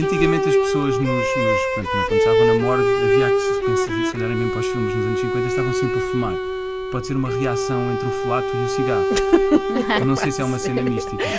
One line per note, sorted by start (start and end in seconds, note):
0.00 1.03 G4
1.03 1.81 C5
1.84 2.09 B4
2.09 2.59 A4
2.59 3.61 G4
3.61 3.87 F#4
3.88 4.14 E4
4.14 7.25 F#4
7.25 11.37 G4